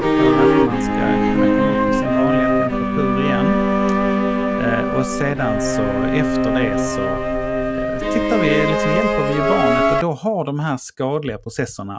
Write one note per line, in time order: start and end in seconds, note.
0.00 0.68 D#3
0.00 0.33 D#4
0.00 0.68 G4
0.00 0.67 A#4
0.33 0.67 C#4
0.68 2.01 G#2
0.68 2.68 C4
0.68 2.03 D#4
0.68 1.34 G#4
1.36 2.02 C5
2.02 2.68 C3
2.02 8.03 G4
2.02 2.69 D#5
2.68 5.34 G3
2.68 5.35 B3
2.68 5.35 D5
5.34 8.00 C3
5.34 8.01 C4
5.34 9.35 D#5
8.00 9.33 G#3
8.00 8.67 D#4
8.00 9.33 C5
8.70 10.01 G#4
9.33 9.99 C#4
9.33 10.00 C#5
9.33 10.01 E5